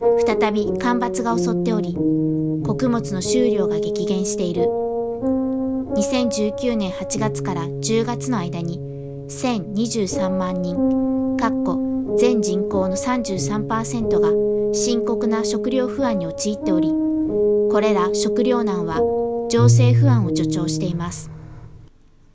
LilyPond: \new Staff \with { instrumentName = "tuba" } { \time 4/4 \tempo 4 = 92 ais8 gis8 fis4 f4 dis4 | cis4 gis2 ais4 | c'4 cis'2 cis4~ | cis2.~ cis8 cis'8~ |
cis'8 c'2 gis4 cis'8~ | cis'8 cis4 gis2~ gis8~ | gis8 cis'4 dis'4 gis4.~ | gis4 ais4 ais,4 dis4 | }